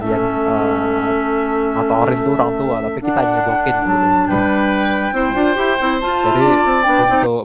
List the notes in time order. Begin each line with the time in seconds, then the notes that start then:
0.00 A3 C#4 A4 E5
3.00 D4 F#5
3.85 F#3 A5
4.27 G3 B4 G5
5.12 C4 E4 C5
5.33 D4 F4
5.54 E4 G4
5.79 C4 E4
6.00 F4 A5
6.22 E4
6.39 D4 D5
6.64 C4
6.82 B3 D4 G5
7.07 C4 D#4